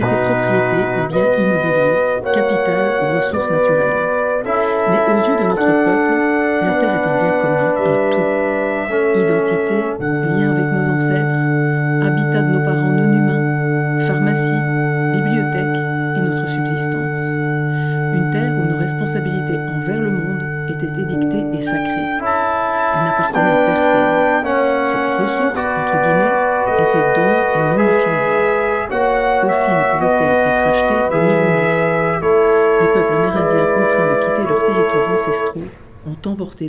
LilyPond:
<<
  \new Staff \with { instrumentName = "trumpet" } { \time 4/4 \tempo 4 = 54 b'4 dis''4 fis''4 d''4 | e''4 fis''2 e''4~ | e''4 fis''2.~ | fis''1~ |
fis''2.~ fis''8 g''8 | a''4 g''4 fis''4 d''4 | dis''4 e''4 fis''8 e''8 dis''4 | e''4 cis''4 d''4 cis''4 | }
  \new Staff \with { instrumentName = "horn" } { \time 4/4 fis'4 b'4 cis''4 b'4 | a'2 b'2 | a'1~ | a'1~ |
a'1~ | a'4 b'4 cis''4 b'4~ | b'2 cis''4 b'4~ | b'4 a'4 b'4 a'4 | }
  \new Staff \with { instrumentName = "trombone" } { \time 4/4 dis'4 fis'2. | e'4 d'2. | cis'4 d'2.~ | d'1~ |
d'1 | e'4 d'4 cis'4 fis'4~ | fis'4 gis'4 fis'2 | gis'4 e'2. | }
  \new Staff \with { instrumentName = "tuba" } { \time 4/4 b,4 b4 ais4 b4 | cis'4 d'4 b4 g4 | a4 d2.~ | d1~ |
d2. d'4 | cis'4 b4 ais4 b4 | a4 gis4 ais4 b4 | e4 a4 gis4 a4 | }
>>